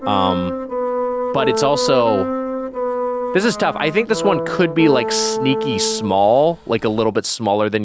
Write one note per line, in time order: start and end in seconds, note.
0.00 0.68 C4
0.68 1.35 B3
1.35 1.69 A3
1.69 2.03 B3
2.03 2.71 C4
2.72 3.37 B3
3.37 4.06 G#3
4.08 4.76 E3
4.76 6.12 A3